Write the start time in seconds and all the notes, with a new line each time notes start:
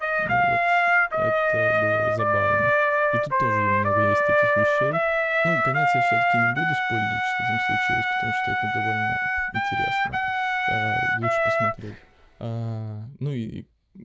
0.00 D#5
0.28 F5
1.11 D#5
2.18 D5
3.30 C5
3.84 D5
4.92 E5
5.73 F5
6.55 F#5
9.54 G5
10.12 F#5
11.22 E5